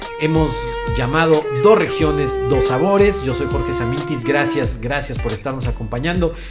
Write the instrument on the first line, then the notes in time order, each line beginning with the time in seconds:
violin
0.00 A#4
1.41 G#4
1.87 G4
3.28 F4
4.21 E4